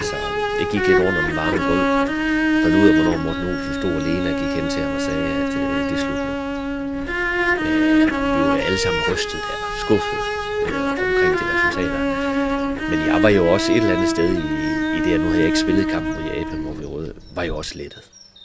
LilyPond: \new Staff \with { instrumentName = "cello" } { \time 4/4 \tempo 4 = 115 gis'4. fis'8 f'8 dis'8 cis'4 | dis'2 cis'2~ | cis'1~ | cis'4. f'4 dis'4 cis'8~ |
cis'8 ais'4 gis'2~ gis'8~ | gis'8 cis'8 fis'8. f'8. cis'4.~ | cis'8 dis'4 e'2 dis'8~ | dis'1 | }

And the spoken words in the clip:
Så øhm, jeg gik lidt rundt om den varme grød, fandt ud af, hvornår Morten Olsen stod alene og gik hen til ham og sagde, at øh, det er slut nu. Øh, og vi var alle sammen rystet der, skuffet øh, omkring de resultater. Men jeg var jo også et eller andet sted i, i det, at nu havde jeg ikke spillet kampen mod Japan, hvor vi røde, var jo også lettet.